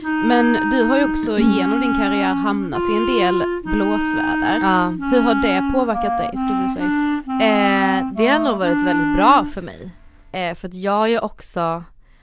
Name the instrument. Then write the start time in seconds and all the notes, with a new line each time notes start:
clarinet
0.00 D#4
1.35 C#4
2.71 F4
3.63 D#4
4.97 C#4
5.90 A#3
6.32 C4
6.76 D4
7.25 C4
8.13 A3
8.61 D4